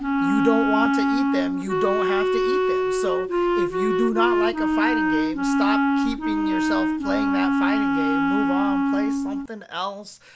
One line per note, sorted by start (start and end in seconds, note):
0.00 1.64 C#4
1.66 3.28 F#4
3.28 3.69 F4
3.69 4.10 F#4
4.12 4.52 F4
4.52 5.33 D#4
5.33 6.15 C#4
6.18 6.99 D#4
6.99 9.45 C#4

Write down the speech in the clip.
you don't want to eat them, you don't have to eat them. So if you do not like a fighting game, stop keeping yourself playing that fighting game. Move on, play something else.